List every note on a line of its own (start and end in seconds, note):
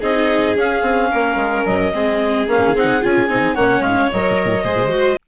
0.00 0.56 C4
0.00 0.56 D#4
0.00 1.09 G#4
0.00 0.56 D#5
0.56 0.82 C#4
0.56 1.92 C#4
0.56 1.65 F5
0.82 1.09 C4
1.11 1.35 A#3
1.11 1.92 A#4
1.35 1.63 G#3
1.65 1.92 F#3
1.65 2.47 D#5
1.92 2.47 G#3
1.92 2.47 C4
1.92 3.54 G#4
2.47 2.74 A#3
2.47 2.75 C#4
2.47 2.75 F5
2.74 3.02 C4
2.74 3.01 D#4
2.74 3.03 F#5
3.01 3.28 C#4
3.01 3.28 F4
3.01 3.55 G#5
3.28 3.56 C4
3.28 3.56 D#4
3.54 3.80 A#3
3.54 4.10 C#4
3.54 4.63 C#5
3.54 3.82 F#5
3.80 4.07 G#3
3.80 4.09 F5
4.12 4.64 F#3
4.12 4.64 A#4
4.12 5.17 D#5
4.64 5.17 G#3
4.64 4.88 G#4
4.64 5.17 C5
4.88 5.16 F#4